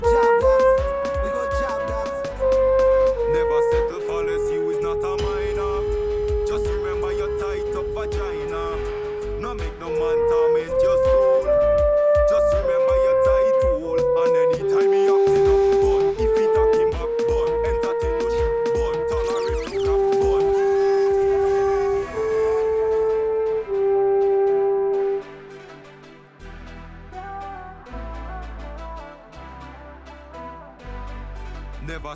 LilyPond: \new Staff \with { instrumentName = "horn" } { \time 4/4 \tempo 4 = 76 ais'8 c''8 cis''2 c''4 | ais'4 gis'2.~ | gis'1~ | gis'8 ais'4 c''4 d''4. |
c''4. b'4 g'4.~ | g'8 a'4 ais'2~ ais'8~ | ais'4 g'2. | a'2 g'2 | }